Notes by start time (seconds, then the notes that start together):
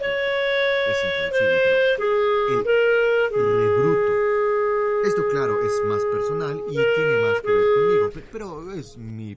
0.00 C#5
1.32 C5
1.98 G#4
2.64 A#4
3.30 G#4
6.74 A#4
7.44 G#4